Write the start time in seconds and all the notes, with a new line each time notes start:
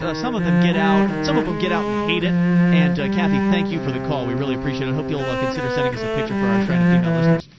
0.00 D#3
0.37 F3
0.73 G3
1.08 D#3
1.46 G#3
2.23 F3
2.98 G3
3.71 C3
5.19 C4
5.56 B3
5.95 A3
6.29 G3
6.67 F3
7.03 E3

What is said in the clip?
Uh, some of them get out. Some of them get out and hate it. And uh, Kathy, thank you for the call. We really appreciate it. I hope you'll uh, consider sending us a picture for our Shrine of Female listeners